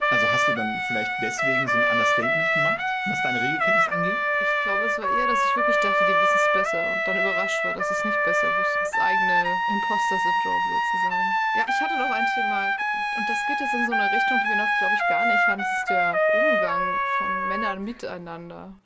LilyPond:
\new Staff \with { instrumentName = "trumpet" } { \time 4/4 \tempo 4 = 108 d''4 fis''4. e''8 d''4 | e''4 fis''4. e''8 d''4~ | d''4 cis''4 d''2 | e''2 d''2 |
a''4 ais''2. | a''4 g''2 gis''4~ | gis''4 g''4 gis''4 f''4 | fis''8 f''8 dis''4 cis''2 | }